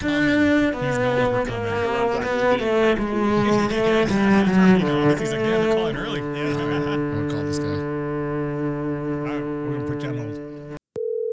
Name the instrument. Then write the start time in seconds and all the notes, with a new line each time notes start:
cello
0.02 D4
0.73 B3
1.47 A#3
2.23 B3
2.59 A3
2.98 G#3
3.69 A3
4.09 G3
4.45 F#3
4.80 D3
5.18 A3
5.96 D3